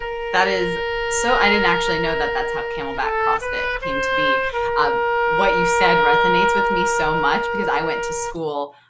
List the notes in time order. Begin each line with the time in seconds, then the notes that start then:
0.00 A#4
3.01 A4
3.41 B4
3.81 C5
4.53 A#4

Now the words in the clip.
That is so. I didn't actually know that that's how Camelback CrossFit came to be. Uh, what you said resonates with me so much because I went to school